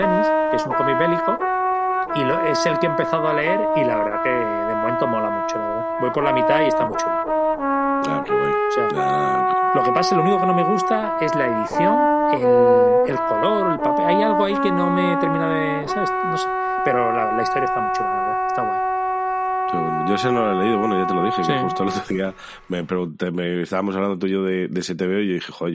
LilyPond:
\new Staff \with { instrumentName = "trombone" } { \time 4/4 \tempo 4 = 87 dis'4 e'4 fis'4 e'4~ | e'4 dis'4 e'2~ | e'4 dis'4 e'8 dis'8 cis'4 | gis'4 fis'2. |
e'4 d'4 b4 e'4 | d'4 cis'2 fis'4~ | fis'1~ | fis'1 | }